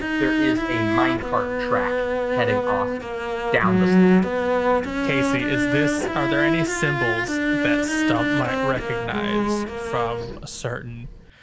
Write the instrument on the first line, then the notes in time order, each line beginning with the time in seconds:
cello
0.00 D#4
0.56 E4
1.21 B3
3.00 A#3
3.62 F#3
4.23 B3
4.84 C#4
5.39 D4
6.07 E4
6.66 F4
7.27 D4
7.87 D#4
8.16 D4
8.45 C4
8.79 A#3
9.12 G#3
9.67 A#3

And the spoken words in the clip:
There is a minecart track heading off down the slope. Casey, is this are there any symbols that Stuhmp might recognize from a certain